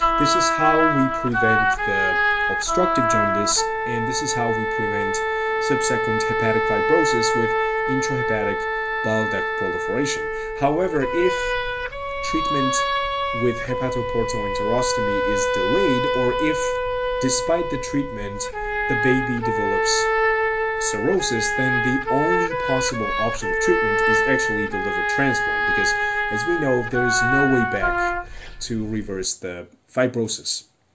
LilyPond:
\new Staff \with { instrumentName = "oboe" } { \time 4/4 \tempo 4 = 68 e'4. fis'8 gis'4 e'4 | a'1~ | a'1~ | a'8 b'4 cis''2 b'8~ |
b'1~ | b'4 gis'4 a'2 | gis'4 a'8 b'8 cis''8 a'4. | gis'2~ gis'8 fis'4 f'8 | }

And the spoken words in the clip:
This is how we prevent the obstructive jaundice, and this is how we prevent subsequent hepatic fibrosis with intrahepatic bile duct proliferation. However, if treatment with hepatoportoenterostomy is delayed, or if despite the treatment the baby develops cirrhosis, then the only possible option of treatment is actually the liver transplant because, as we know, there is no way back to reverse the fibrosis